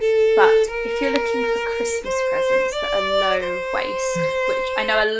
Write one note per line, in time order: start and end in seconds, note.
0.00 0.67 A4
0.67 2.02 A#4
2.04 2.72 C5
2.72 3.39 D5
3.40 5.04 C5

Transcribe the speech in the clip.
but if you're looking for Christmas presents that are low waste, which I know a